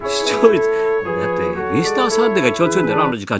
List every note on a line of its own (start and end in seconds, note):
0.00 0.24 C#4
0.00 1.03 E4
0.00 0.51 G#4
0.00 1.84 C#5
0.24 0.50 B3
0.51 1.04 A3
0.51 1.04 A4
1.04 1.56 F3
1.04 1.55 G#4
1.04 1.56 B4
1.55 1.82 F#3
1.55 2.07 F#4
1.55 2.59 A4
1.83 2.08 G#3
1.83 2.10 D5
2.08 2.60 A3
2.08 2.87 E4
2.08 2.62 C#5
2.59 3.12 E3
2.59 3.11 G#4
2.59 3.13 B4
2.88 3.13 D4